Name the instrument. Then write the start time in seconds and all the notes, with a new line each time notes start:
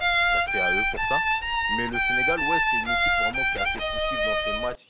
violin
0.00 F5
0.47 G5
0.96 A5
1.41 A#5
1.93 G5
2.37 A5
2.85 F5
3.33 G5
3.57 F5
3.64 G5
3.78 D#5